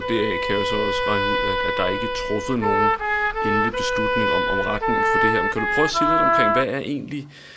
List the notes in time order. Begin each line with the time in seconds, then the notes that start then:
0.00 B4
2.60 A4
2.99 G#4
3.34 A4
3.72 B4
4.80 A4
5.55 G#4
5.93 E4